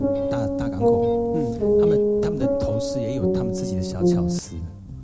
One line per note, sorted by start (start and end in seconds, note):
0.00 0.80 C#4
0.80 1.59 A#3
1.59 2.39 G#3
2.40 3.20 C#4
3.20 4.00 F#3
4.00 4.39 F3